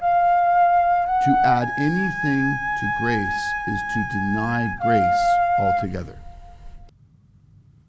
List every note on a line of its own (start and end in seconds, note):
0.00 1.05 F5
1.05 1.59 F#5
1.59 4.79 G#5
4.79 5.86 F5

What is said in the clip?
To add anything to grace is to deny grace altogether.